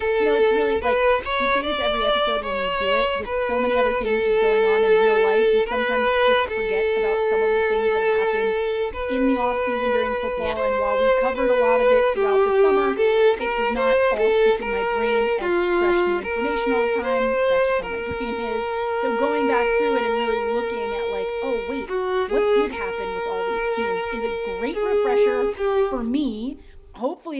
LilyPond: \new Staff \with { instrumentName = "violin" } { \time 4/4 \tempo 4 = 74 a'4 b'8 cis''8 d''4 cis''4 | b'4 a'2 b'4 | a'2. b'4~ | b'4 c''4 b'4 g'4 |
a'8 ais'8 c''8 a'8 ais'4 f'4 | ais'4 c''4 ais'2~ | ais'2. fis'8 gis'8 | ais'2~ ais'8 gis'4 g'8 | }